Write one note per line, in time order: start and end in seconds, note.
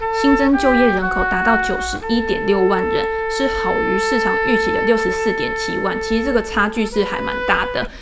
0.00 0.49 A4
0.52 1.00 G4
1.00 1.99 F#4
2.01 6.91 A4
6.91 7.87 B4